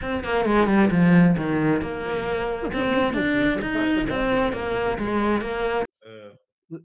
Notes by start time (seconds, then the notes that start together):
0.01 C4
0.24 A#3
0.45 G#3
0.67 G3
0.90 F3
1.37 D#3
1.81 A#3
2.72 C4
3.13 D4
3.61 D#4
4.09 C4
4.52 A#3
4.98 G#3
5.41 A#3